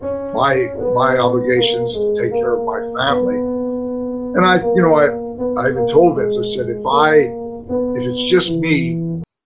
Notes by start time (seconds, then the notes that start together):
0.01 C#4
0.79 B3
1.56 A#3
1.93 G#3
2.30 A#3
3.08 B3
4.61 A#3
5.38 B3
5.75 A#3
6.14 G#3
6.90 A#3
7.69 B3
8.45 E3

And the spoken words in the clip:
my my obligations to take care of my family. And I, you know, I I even told Vince, I said, if I if it's just me,